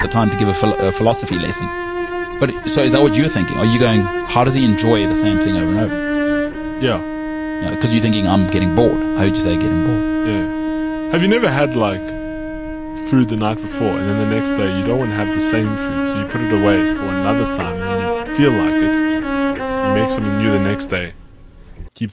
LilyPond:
\new Staff \with { instrumentName = "cello" } { \time 4/4 \tempo 4 = 92 g'2 f'2 | dis'4 f'2 dis'4~ | dis'4 d'4 dis'2~ | dis'1~ |
dis'1~ | dis'4 cis'2 dis'4 | cis'4 dis'4 cis'4 ais4 | dis'4. cis'8 c'4 cis'4 | }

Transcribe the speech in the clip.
the time to give a, a philosophy lesson. But so is that what you're thinking? Are you going, how does he enjoy the same thing over and over? Yeah. You know, because you're thinking, I'm getting bored. I heard you say getting bored. Yeah. Have you never had like food the night before and then the next day you don't want to have the same food, so you put it away for another time when you feel like it, and you make something new the next day, keep